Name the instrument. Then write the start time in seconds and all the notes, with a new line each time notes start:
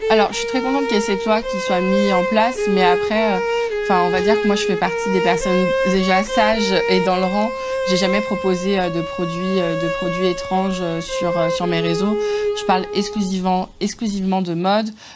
violin
0.00 A4
0.31 A#4
1.42 C5
2.55 G#4
3.13 A#4
3.69 G#4
4.83 A#4
5.40 C5
5.97 C#5
6.27 C5
6.52 A#4
7.10 C5
8.81 C#5
11.07 C5
11.60 G#4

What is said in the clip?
Alors, je suis très contente qu'il y ait cette loi qui soit mise en place, mais après Enfin, on va dire que moi, je fais partie des personnes déjà sages et dans le rang. J'ai jamais proposé euh, de produits, euh, de produits étranges euh, sur, sur mes réseaux. Je parle exclusivement, exclusivement de mode.